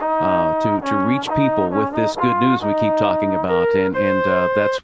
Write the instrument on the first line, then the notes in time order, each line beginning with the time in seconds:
trombone
0.00 D#4
0.81 C#4
1.29 D#4
1.70 C#4
1.92 D#4
2.19 F4
2.61 D#4
3.47 A#4
3.93 C5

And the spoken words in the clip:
to to reach people with this good news we keep talking about, and and that's